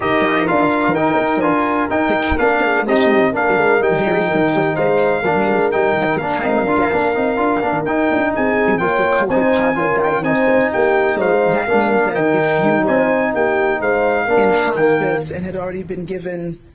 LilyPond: <<
  \new Staff \with { instrumentName = "trumpet" } { \time 4/4 \tempo 4 = 126 dis''4 f''4 g''4 gis''4 | g''4 f''4 dis''4 f''4 | g''2 f''2 | g''4 f''2.~ |
f''8 g''4 gis''4 g''4 gis''8~ | gis''4 g''8 gis''4 g''4 f''8~ | f''4. g''4. gis''4 | g''4 f''2 g''4 | }
  \new Staff \with { instrumentName = "horn" } { \time 4/4 ais'1~ | ais'4. gis'8 g'4 ais'4~ | ais'8 gis'8 ais'8 g'8 c''4 ais'4~ | ais'1~ |
ais'4. gis'4 cis''4 c''8~ | c''8 ais'4 c''4 g'4 c''8~ | c''8 ais'2~ ais'8 c''4 | g'4 c''4 ais'2 | }
  \new Staff \with { instrumentName = "trombone" } { \time 4/4 g'4 f'4 dis'4 f'4 | dis'4 d'4 dis'4 d'4 | dis'2. d'4 | dis'4 d'8 dis'8 f'8 d'8 dis'8 f'8 |
d'8 dis'2 f'4 dis'8~ | dis'8 f'4 dis'2~ dis'8~ | dis'8 d'4 dis'2~ dis'8~ | dis'2 d'4 ais4 | }
  \new Staff \with { instrumentName = "tuba" } { \time 4/4 dis'4 d'4 dis'4 d'4 | dis'4 ais4 c'4 ais8 gis8 | g8 f8 dis4 gis4 ais8 gis8 | g8 dis8 ais8 c'8 d'8 ais8 c'8 d'8 |
ais8 dis'8 d'8 c'4 ais4 c'8~ | c'8 cis'4 c'4 ais4 gis8~ | gis8 ais4 dis4 dis'8 c'4 | ais4 gis4 ais4 dis4 | }
>>